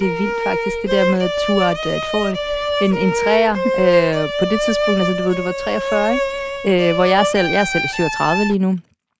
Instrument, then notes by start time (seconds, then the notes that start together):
violin
0.00 A#4
0.86 C5
1.20 D5
1.74 D#5
2.34 D5
2.91 A#4
3.54 C5
4.12 D5
5.29 C#5
6.78 D5
7.35 G5
7.93 A5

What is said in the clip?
det er vildt faktisk, det der med at turde at, at få en, en, en træer øh, på det tidspunkt, altså du ved, du var 43, ikke? Øh, hvor jeg selv, jeg er selv 37 lige nu,